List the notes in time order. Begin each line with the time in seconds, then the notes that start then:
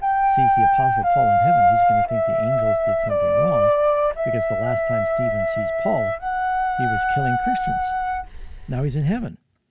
0.00 G5
1.03 F5
2.07 E5
3.09 D5
4.15 E5
6.19 F#5